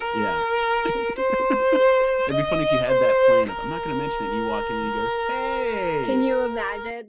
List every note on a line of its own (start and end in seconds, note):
0.00 1.15 A#4
1.16 2.30 C5
2.30 2.87 D#5
2.88 3.46 C5
3.47 6.91 A#4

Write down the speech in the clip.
Yeah. It'd be funny if you had that plan of I'm not going to mention it. and you walk in and he goes, "Hey." Can you imagine?